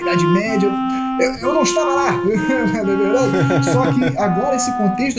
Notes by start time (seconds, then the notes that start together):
0.00 F4
0.45 C4
1.40 F4
2.32 D#4
2.79 C#4
4.16 B3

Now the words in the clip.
Idade Média. Eu, eu não estava lá, não é verdade? Só que agora, esse contexto,